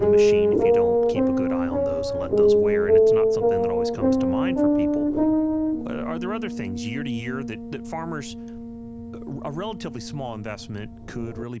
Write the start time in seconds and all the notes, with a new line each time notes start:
0.00 G#3
0.58 A#3
1.15 C4
1.71 C#4
2.31 G#3
2.87 A3
3.41 A#3
4.01 C4
4.56 D4
5.16 D#4
5.72 A#3